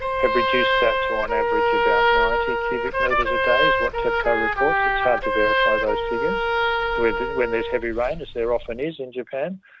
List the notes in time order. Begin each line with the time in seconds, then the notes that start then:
0.00 C5
1.28 A#4
2.93 C5
3.09 D5
3.25 C5
3.93 A#4
4.24 G#4
4.56 G4
5.22 C5
5.87 A#4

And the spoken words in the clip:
have reduced that to on average about 90 cubic metres a day is what TEPCO reports. It's hard to verify those figures. When there's heavy rain, as there often is in Japan,